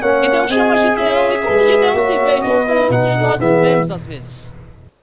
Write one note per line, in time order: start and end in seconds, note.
0.00 0.48 A#3
0.00 0.50 C#4
0.00 0.48 C#5
0.00 0.50 F#5
0.48 0.97 C4
0.48 1.95 G#4
0.48 0.98 D#5
0.48 0.96 G#5
0.96 1.48 C#4
0.96 1.43 C#5
0.96 2.41 E5
1.43 1.93 G#3
1.43 1.92 B4
1.93 2.41 A#3
1.93 2.67 F#4
1.93 2.44 C#5
2.41 2.89 B3
2.41 3.17 B4
2.41 2.89 D#5
2.67 2.91 E4
2.89 3.37 B2
2.89 3.38 D#4
2.89 3.39 F#5
3.18 3.40 A4
3.38 3.89 E3
3.38 3.87 B3
3.38 3.88 G#4
3.38 3.89 E5